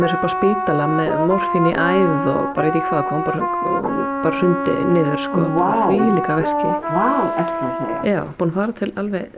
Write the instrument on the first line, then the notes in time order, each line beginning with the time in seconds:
trombone
0.00 F#4
1.08 D#4
1.29 F4
1.74 C#4
2.56 F#4
3.39 F4
3.86 C#4
5.97 F#4
6.42 D4
6.81 E4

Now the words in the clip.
mér svo upp á spítala með morfín í æð og bara í hvað kom, bara, bara hrundi niður sko, bara Vá. því líka verki. að segja? Já, búin að fara til alveg